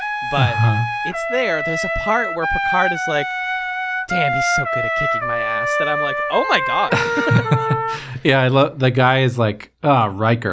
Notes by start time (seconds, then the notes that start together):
0.00 G#5
1.12 E5
2.41 G5
2.94 F#5
4.08 F5
4.64 E5
5.20 D5
6.32 C5
6.89 A#4
7.44 A4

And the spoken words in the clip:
but Uh-huh. it's there. There's a part where Picard is like, "Damn, he's so good at kicking my ass." That I'm like, "Oh my god." yeah, I love the guy is like, ah, Riker.